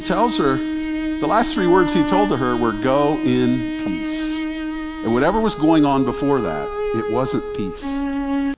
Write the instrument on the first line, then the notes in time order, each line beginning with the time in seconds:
viola
0.00 D#4
1.55 D4
2.32 D#4
5.44 G#4
7.81 C#4